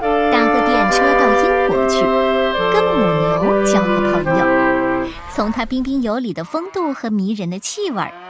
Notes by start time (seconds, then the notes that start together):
0.00 D4 A4 D5 F5
0.86 B3 G4
1.70 C4 C5 E5
2.53 F3 A4 D5
3.39 G3 G4 B4
3.83 F4
4.23 C3 E4 G4 C5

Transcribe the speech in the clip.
搭个便车到英国去，跟母牛交个朋友。从它彬彬有礼的风度和迷人的气味